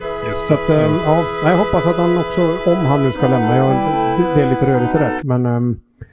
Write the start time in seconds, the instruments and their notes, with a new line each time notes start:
0.00 bassoon E3, clarinet G#4, oboe B4, flute E5
2.59 bassoon E4
3.12 bassoon B3, clarinet D#4, flute F#5
3.41 bassoon A3
3.65 bassoon G3, clarinet E4, flute G5
3.90 bassoon A3
4.16 bassoon B3, flute F#5
4.69 bassoon B2, clarinet D#4
4.94 oboe A4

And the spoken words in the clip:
Just Så att, ehm, Mm. ja, jag hoppas att han också, om han nu ska lämna, jag, det, det är lite rörigt det där, men ehm,